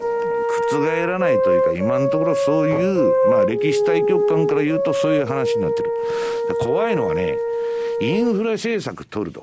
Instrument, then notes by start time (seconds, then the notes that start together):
horn
0.00 A#4
1.18 C5
1.77 C#5
2.94 C5
3.49 G#4
4.66 C#5
5.25 A#4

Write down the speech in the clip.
覆らないというか、今のところそういう、まあ歴史対局観から言うとそういう話になってる。怖いのはね、インフレ政策取ると。